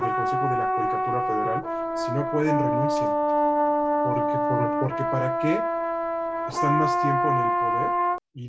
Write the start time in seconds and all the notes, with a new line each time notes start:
0.00 F#4
1.63 E4
2.44 D4
4.89 E4
6.55 F4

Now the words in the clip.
del Consejo de la Judicatura Federal, si no pueden, renuncien. Porque, porque para qué están más tiempo en el poder. Y